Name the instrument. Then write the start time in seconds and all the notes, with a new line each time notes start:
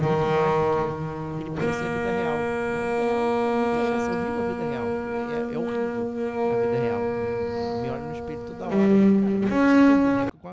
double bass
0.00 D#3
1.60 A#3
8.69 G3
9.48 C#4